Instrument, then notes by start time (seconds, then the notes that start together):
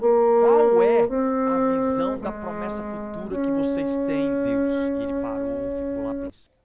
bassoon
0.00 A#3
1.08 C4
2.21 G#3
3.30 C#4